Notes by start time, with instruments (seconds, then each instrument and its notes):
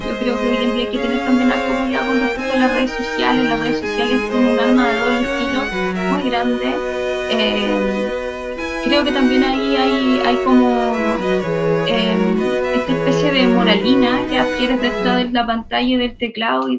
0.00 cello G#3, viola G#4, violin C5 D#5
0.92 cello C#4, violin C#5 F5
1.42 cello C4
1.89 cello A#3, viola A#4, violin G5
2.35 cello C4, viola D#4, violin C5 G#5
2.62 cello D4
2.85 cello D#4, violin A#4 G5
3.34 cello D#3
3.81 cello G#3, violin G#4 G#5
4.28 viola G#4, violin C5 D#5
4.72 cello C#4, violin C#5 F5
4.99 cello B3
5.21 cello A#3, viola C#4, violin F#5
5.50 cello G#3
5.70 cello F#3, viola F#4, violin B4
5.94 violin A#4 E5
6.19 cello B3, violin B4 D#5
8.56 viola E4, cello E4, violin G#5
9.03 cello D#4, viola F#4, violin F#5
9.52 cello C#4, viola G#4, violin E5
9.78 violin C#5
9.99 cello A#3, viola F#4
10.48 cello B3, violin B4 D#5
10.70 cello A#3
10.93 cello G#3, viola E4, violin E5
11.18 cello F#3, viola F#4, violin D#5
11.40 cello E3, viola G#4, violin C#5
11.87 cello F#3, viola F#4, violin A#4
12.36 cello B3, violin B4 D#5
12.63 violin E5
12.87 cello E3, viola G#4, violin C#5
13.33 cello F#3, viola F#4, violin A#4
13.56 viola E4
13.79 cello B2, viola D#4, violin F#4 B4
14.25 cello B3, violin B4 F#5
14.54 cello A#3
14.75 cello G#3, viola G#4, violin E5
14.98 cello F#3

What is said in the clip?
Yo creo que hoy en día hay que tener también harto cuidado con respecto a las redes sociales. Las redes sociales son un arma de doble filo muy grande. Eh, creo que también ahí hay, como em, esta especie de moralina que adquieres detrás de la pantalla y del teclado y